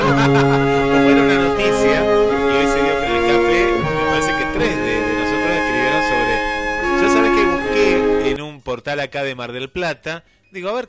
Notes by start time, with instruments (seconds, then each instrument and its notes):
0.00 double bass C#3, viola C#4 G#4, violin F5
0.79 double bass C#4
1.55 viola G#3, double bass C4, violin D#5
2.29 viola C#4, double bass C#4, violin F5
3.05 double bass A#3, viola F4 C#5
3.81 double bass D#3, viola D#4, violin G5
4.58 double bass G#3, viola C5, violin G#5
6.81 double bass C#4, viola F4 C#5
7.60 double bass C4, viola D#4 G#4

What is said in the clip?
como era una noticia, y hoy se dio que en el café, me parece que tres de, de nosotros escribieron sobre... Yo sabes que busqué en un portal acá de Mar del Plata, digo, a ver